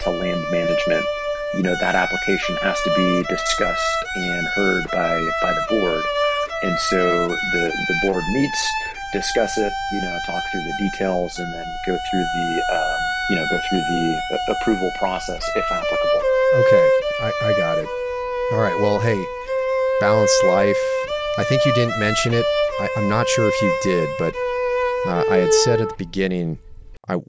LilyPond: \new Staff \with { instrumentName = "violin" } { \time 4/4 \tempo 4 = 74 d''2 fis''4 d''4 | e''4 fis''4 e''4 d''4 | e''4 fis''8 g''8 a''4 g''4~ | g''2 fis''2~ |
fis''2. e''8 d''8 | c''4 d''4 b'2 | c''2 d''4 e''8 d''8 | c''2 b'4 a'4 | }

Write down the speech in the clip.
to land management, you know that application has to be discussed and heard by by the board. And so the the board meets discuss it you know talk through the details and then go through the um, you know go through the approval process if applicable. Okay. I i got it. All right. Well hey balanced life i think you didn't mention it I, i'm not sure if you did but uh, i had said at the beginning I,